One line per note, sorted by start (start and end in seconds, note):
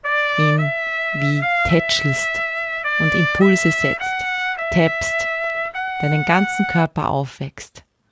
0.03 0.57 D5
0.57 1.41 E5
1.41 1.69 F5
1.69 2.84 E5
2.84 3.40 D5
3.40 3.97 E5
3.99 4.56 F#5
4.57 5.71 E5
5.74 6.86 F#5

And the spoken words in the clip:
Ihn wie tätschelst und Impulse setzt, tappst, deinen ganzen Körper aufwächst,